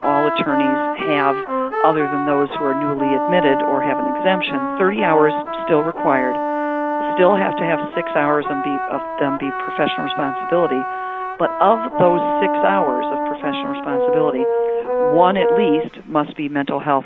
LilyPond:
\new Staff \with { instrumentName = "trombone" } { \time 4/4 \tempo 4 = 121 e'4 d'4 g'4 c'8 a'8 | fis'4 e'4 d'2~ | d'4 cis'4 d'4 e'4 | d'1 |
e'4 fis'4 e'4 fis'4~ | fis'2. e'4 | d'2. cis'4 | b4 ais4 b4 ais4 | }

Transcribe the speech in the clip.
all attorneys have, other than those who are newly admitted or have an exemption, 30 hours still required. Still have to have six hours of, them be professional responsibility. But of those six hours of professional responsibility, one at least must be mental health